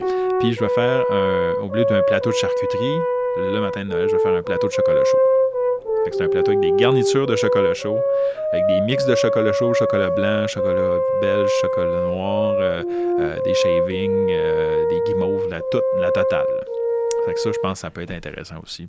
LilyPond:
\new Staff \with { instrumentName = "horn" } { \time 4/4 \tempo 4 = 108 fis'4 b'2 cis''4 | b'2. a'4 | b'8 c''4. b'8 a'8 g'4~ | g'4 b'4 cis''4 dis''4 |
cis''2. c''4~ | c''2 cis''4 f'4 | c''4 ais'2. | c''2 ais'2 | }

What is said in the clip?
Puis je vais faire, un, au lieu d'un plateau de charcuterie, le matin de Noël, je vais faire un plateau de chocolat chaud. Fait que c'est un plateau avec des garnitures de chocolat chaud, avec des mix de chocolat chaud, chocolat blanc, chocolat belge, chocolat noir, euh, euh, des shavings, euh, des guimauves, la, toute, la totale. Fait que ça, je pense que ça peut être intéressant aussi.